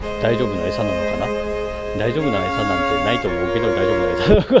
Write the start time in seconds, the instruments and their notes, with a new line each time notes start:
0.00 cello G#3, viola G#4, violin C5 D#5
2.15 cello C#4, violin C#5 F5
3.24 cello A#3, violin F4 C#5, viola A#4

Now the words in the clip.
大丈夫な餌なのかな？大丈夫な餌なんてないと思うけど大丈夫な餌なのかな？